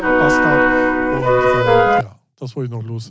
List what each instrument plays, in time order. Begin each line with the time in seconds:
0.00 bassoon B2, clarinet D#4, oboe F#4, flute B4
1.21 bassoon B3, clarinet F#4, oboe B4, flute D#5
1.63 bassoon A#3, clarinet G#4, flute F5
1.85 bassoon G#3